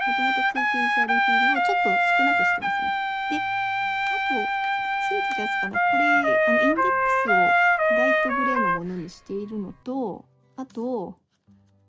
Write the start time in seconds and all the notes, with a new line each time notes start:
0.00 G5
0.55 G#5
1.08 G5
1.55 F5
2.61 G5
5.73 F5
6.23 D#5
6.77 C5
7.27 F5
7.78 D#5
8.29 C#5
8.54 C5